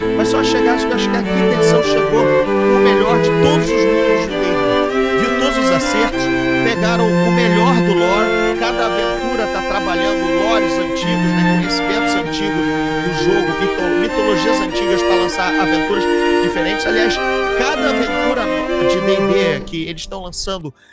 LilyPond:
<<
  \new Staff \with { instrumentName = "violin" } { \time 4/4 \tempo 4 = 98 a'2 d''4. c''8 | b'2 c''4 d''4 | e''4. f''8 g''4 a''4~ | a''4 f''4 g''2~ |
g''2 a''4 f''4 | g''2. a''4 | ais''4 g''4 ais''4 g''4~ | g''4 f''4 dis''8 d''4. | }
  \new Staff \with { instrumentName = "violin" } { \time 4/4 e'2 a'4 g'8 fis'8 | g'4 gis'4 a'4 g'4~ | g'4 c''8 b'8 c''2~ | c''2 d''4 c''4~ |
c''2. ais'4~ | ais'2. c''4 | d''4 ais'2. | dis''4. d''8 c''4. b'8 | }
  \new Staff \with { instrumentName = "viola" } { \time 4/4 c'4. b8 a4 d'4~ | d'4 e'2 d'4 | c'8 b8 c'8 d'8 e'4 f'4~ | f'1 |
e'2 dis'4 d'4 | dis'4. f'8 g'8 f'8 dis'4 | f'4 dis'4 f'4 dis'8 f'8 | g'4 c'8 d'8 dis'8 f'8 g'4 | }
  \new Staff \with { instrumentName = "cello" } { \time 4/4 a,4 a8 g8 fis8 e8 d4 | g4 e4 a4 b4 | c'2 c4 f4~ | f4 a4 ais4 c'4~ |
c'2 f4 ais4 | dis2 dis'8 d'8 c'4 | ais4 dis'4 d'4 dis'8 d'8 | c'8 ais8 a8 b8 c'4 g4 | }
>>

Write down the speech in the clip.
mas só chegar, acho que, acho que a quinta edição chegou com o melhor de todos os mundos do D&D. Viu todos os acertos, pegaram o melhor do lore, cada aventura está trabalhando lores antigos, né, conhecimentos antigos do jogo, mito- mitologias antigas para lançar aventuras diferentes. Aliás, cada aventura de D&D que eles estão lançando